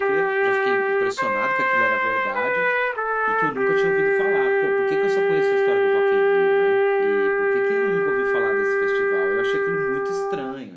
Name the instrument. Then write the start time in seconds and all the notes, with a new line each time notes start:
trumpet
0.00 G4
1.17 C5
2.34 B4
2.96 A4
3.55 G4